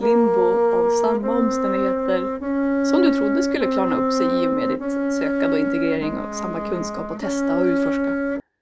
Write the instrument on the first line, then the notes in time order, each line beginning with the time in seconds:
bassoon
0.00 A#3
1.21 C4
2.39 C#4
3.58 C4
4.78 C#4
6.00 G#3
7.20 C#4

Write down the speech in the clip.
limbo av samma omständigheter som du trodde skulle klarna upp sig i och med ditt sökande och integrering och samla kunskap och testa och utforska.